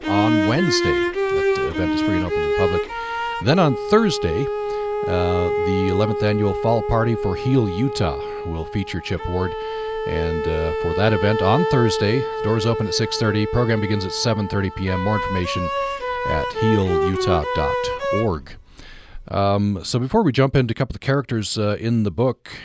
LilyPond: \new Staff \with { instrumentName = "violin" } { \time 4/4 \tempo 4 = 105 dis'4 f'4 g'4 dis'4 | gis'4 ais'4 gis'2~ | gis'1~ | gis'1 |
a'1~ | a'1~ | a'2 b'4 cis''4 | b'4 a'8 g'8 fis'8 b'4 cis''8 | }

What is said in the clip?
on Wednesday. That event is free and open to the public. Then on Thursday, uh, the 11th annual Fall Party for Heal Utah will feature Chip Ward. And uh, for that event on Thursday, doors open at 6:30. Program begins at 7:30 p.m. More information at healutah.org. Um, so before we jump into a couple of the characters uh, in the book,